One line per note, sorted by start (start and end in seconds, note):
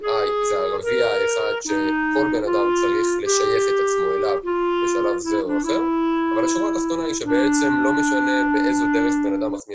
0.00 0.80 G#4
0.82 1.62 A#4
1.64 2.43 D#4
2.43 3.22 F4
3.22 4.42 G4
4.43 5.22 F4
5.22 5.42 E4
5.44 5.63 D4
5.63 7.22 E4
7.22 9.60 D4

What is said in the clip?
I זה הרביע האחד שכל בן אדם צריך לשייך את עצמו אליו בשלב זה או אחר, אבל השורה התחתונה היא שבעצם לא משנה באיזו דרך בן אדם